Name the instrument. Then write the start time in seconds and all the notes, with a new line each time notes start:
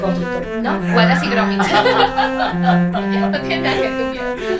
cello
0.03 C4
0.22 B3
0.44 A3
0.65 G3
0.80 F3
1.24 G3
1.67 C3
2.06 C4
2.51 F3
2.93 G3
3.34 C3
3.77 C4
4.16 B3
4.39 A3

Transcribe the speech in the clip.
constructor. no, Wallace y Gromit. no tiene nada que ver con miedo.